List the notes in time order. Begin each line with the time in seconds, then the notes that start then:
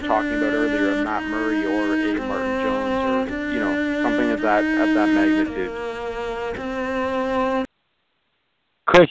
0.00 D4
1.07 D#4
2.17 C4
3.29 D4
4.37 D#4
5.45 A#3
6.57 C4